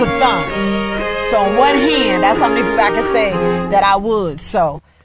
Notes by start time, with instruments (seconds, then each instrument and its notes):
0.00 double bass A#3, cello C#4, viola C#5, violin F5
0.49 double bass G3, cello A#4, violin D#5
0.98 double bass G#3, cello G#4, viola C5
1.41 double bass A#3, viola A#4, violin C#5
1.65 cello G4
1.80 cello F4
1.88 double bass C4, cello D#4, violin C5
2.12 viola G#4
2.37 double bass C#4, cello F4, violin A#4
2.82 cello D#4, double bass D#4, viola G4
3.07 cello C#4
3.29 double bass F3, cello C4, violin G#4, viola G#4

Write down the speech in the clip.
a thumb. So on one hand, that's how many people I can say that I would. So